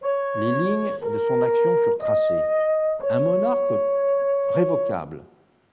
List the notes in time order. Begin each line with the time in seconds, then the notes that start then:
0.01 C#5
1.02 A#4
2.00 D#5
3.00 C#5